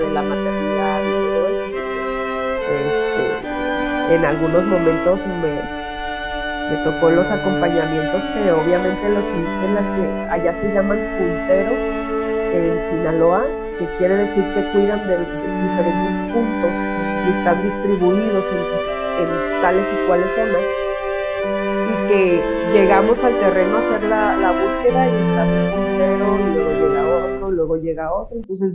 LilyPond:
<<
  \new Staff \with { instrumentName = "violin" } { \time 4/4 \tempo 4 = 70 d''2 e''4 fis''4 | g''4 e''4 fis''2~ | fis''2. e''4~ | e''1 |
fis''2 a''4 g''4~ | g''4 d''4 e''2 | d''2 c''4 d''4 | e''4 d''2 e''4 | }
  \new Staff \with { instrumentName = "violin" } { \time 4/4 b'2 c''2 | b'4 a'2.~ | a'2 b'2 | a'1~ |
a'2. b'4~ | b'4 d''4. c''16 b'16 c''4~ | c''4 b'4 a'4 g'8 f'8 | e'4 a'4 g'2 | }
  \new Staff \with { instrumentName = "viola" } { \time 4/4 g'2. a'4 | d'4 e'4 d'2~ | d'1 | cis'1 |
d'1~ | d'4 g'2.~ | g'2 e'4 d'4 | c'2 b4 g4 | }
  \new Staff \with { instrumentName = "cello" } { \time 4/4 g2 c'4 a4 | b4 cis'4 d'2 | d4 d'8 cis'8 b8 a8 g4 | a1 |
d'2 fis4 g4~ | g4 b4 c'8 d'8 dis'8 f'8 | g'4 g4 a4 b4 | c'4 f4 g4 c4 | }
>>